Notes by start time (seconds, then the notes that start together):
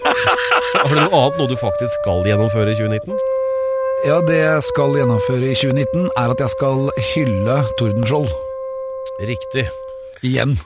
0.00 B4
1.14 C#5
1.54 D5
3.08 C5
4.62 B4
5.39 C5